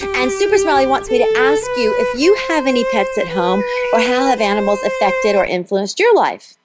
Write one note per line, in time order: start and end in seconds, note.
0.00 1.06 G4
1.08 1.62 A4
1.62 2.16 B4
2.21 3.29 C5
3.29 4.37 B4
4.37 5.46 C5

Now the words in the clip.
And Super Smiley wants me to ask you if you have any pets at home or how have animals affected or influenced your life?